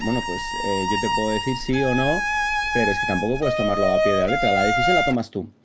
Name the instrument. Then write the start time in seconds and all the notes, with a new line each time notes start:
violin
0.00 A#5
1.73 G#5
3.41 D#5
4.27 F5